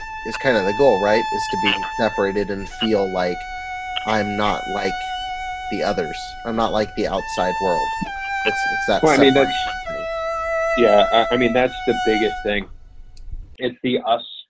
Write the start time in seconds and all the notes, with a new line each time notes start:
0.00 A5
2.70 F#5
7.17 A5
8.06 G5
8.96 F#5
9.85 E5
11.66 F#5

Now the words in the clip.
is kind of the goal, right? Is to be separated and feel like I'm not like the others. I'm not like the outside world. It's it's that Well, I mean, that's- thing. Yeah, I, I mean that's the biggest thing. It's the us